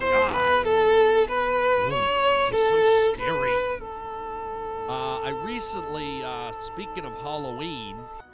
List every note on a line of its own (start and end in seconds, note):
0.00 0.30 C5
0.32 0.64 B4
0.64 1.27 A4
1.28 1.90 B4
1.90 2.51 C#5
2.51 3.14 A4
3.18 3.79 B4
3.79 8.20 A4